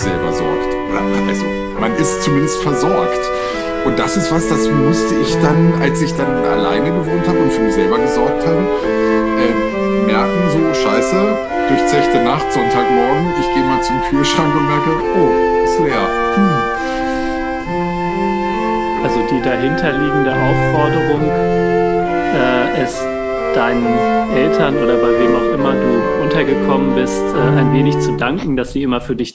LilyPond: <<
  \new Staff \with { instrumentName = "flute" } { \time 4/4 \tempo 4 = 68 b'2 cis''4 d''4 | e''4 cis''4 b'2 | a'4. b'8 c''4 d''4 | e''4 f''4 g''4 a''4 |
ais''4 a''4 g''2 | a''2 g''2 | f''2 e''4 f''8 e''8 | d''4 c''4 ais'4 a'4 | }
  \new Staff \with { instrumentName = "viola" } { \time 4/4 fis'4 b'4 ais'4 b'4~ | b'4 a'2 gis'4 | a'4. gis'8 a'8 c''4 b'8 | c''4 b'4 c''2 |
d''4 a'4 d''4 c''4~ | c''2~ c''8 g'8 c''8 ais'8 | a'4 b'4 c''2 | ais'4 a'4. g'4 fis'8 | }
  \new Staff \with { instrumentName = "viola" } { \time 4/4 d'2 fis'2 | e'2. d'4 | e'4 d'4 e'4 g'4~ | g'4 f'4 g'4 f'4~ |
f'2. e'4 | f'2. e'4 | f'2 g'4 a'8 g'8 | f'4 dis'8 d'2~ d'8 | }
  \new Staff \with { instrumentName = "double bass" } { \time 4/4 b4 g4 fis4 b4 | gis4 a4 e4 b4 | c'4 b4 a4 g4 | c'4 d'4 e'4 f'4 |
d'4 c'4 ais4 c'4 | f8 g8 a8 ais8 c'4 c4 | f4 d'4 c'8 ais8 a4 | ais8 a8 g8 fis8 g4 d4 | }
>>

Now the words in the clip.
selber sorgt. Oder also man ist zumindest versorgt. Und das ist was, das musste ich dann, als ich dann alleine gewohnt habe und für mich selber gesorgt habe, äh, merken, so scheiße, durchzechte Nacht, Sonntagmorgen, ich gehe mal zum Kühlschrank und merke, oh, ist leer. Hm. Also die dahinterliegende Aufforderung, äh, es deinen Eltern oder bei wem auch immer du untergekommen bist, äh, ein wenig zu danken, dass sie immer für dich